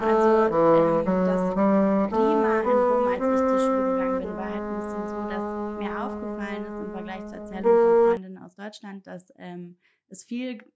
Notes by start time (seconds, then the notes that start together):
0.00 A3
0.50 E3
1.05 F#3
1.55 G3
2.11 A3
2.63 B3
3.18 C4
4.22 G#3
7.62 A#3